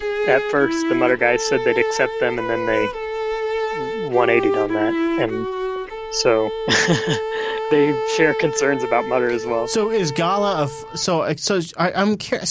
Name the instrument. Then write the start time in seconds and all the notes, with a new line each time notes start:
violin
0.00 G#4
0.59 E4
1.18 A4
2.36 B4
2.93 A4
4.13 G4
4.69 E4
5.28 F#4
5.89 A4